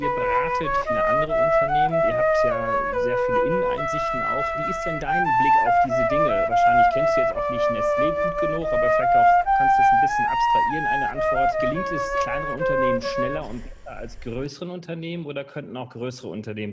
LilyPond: \new Staff \with { instrumentName = "flute" } { \time 4/4 \tempo 4 = 143 b'4. cis''8 dis''4 e''4 | fis''8 e''8 dis''4 cis''4 b'4~ | b'4 e''2. | g''8 a''4 f''8 e''8 d''8 e''8 f''8~ |
f''8 e''4 d''2~ d''8~ | d''8 dis''4 f''4 g''4. | gis''8 ais''4 gis''4 dis''8 f''8 dis''8 | cis''2 c''4 cis''4 | }